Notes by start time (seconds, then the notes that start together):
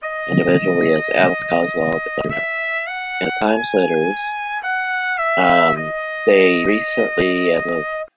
0.02 D#5
2.29 E5
2.86 F#5
3.47 G#5
4.63 F#5
5.18 E5
5.76 D#5